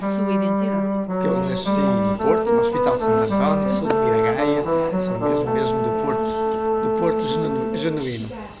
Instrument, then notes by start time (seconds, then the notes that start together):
bassoon
0.00 G3
1.07 F#3
1.64 G3
2.17 A3
2.44 A#3
2.71 B3
2.99 A3
3.29 G3
3.83 A3
4.36 D3
4.64 E3
4.91 F#3
5.19 D3
5.44 A3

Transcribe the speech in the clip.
sua identidade. Que eu nasci no Porto, no Hospital de Santo António, sou de Miragaia, sou mesmo, mesmo do Porto, do Porto genu- genuíno.